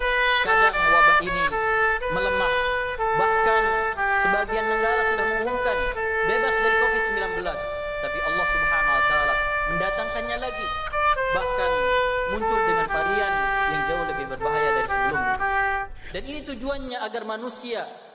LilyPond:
\new Staff \with { instrumentName = "oboe" } { \time 4/4 \tempo 4 = 121 b'4 a'8 d''4 cis''8 a'4 | b'2 a'2 | g'4 a'2 b'4 | a'2. d''4~ |
d''1~ | d''4 dis''4 d''8 c''8 b'4~ | b'4 a'4 g'2~ | g'4 a'4 g'8 fis'8 g'4 | }